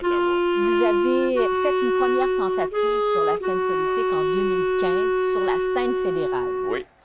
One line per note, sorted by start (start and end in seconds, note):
0.01 1.33 F4
1.33 2.69 F#4
2.71 3.39 G#4
3.40 6.81 F#4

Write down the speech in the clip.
Ottawa. Vous avez fait une première tentative sur la scène politique en 2015 sur la scène fédérale. Oui.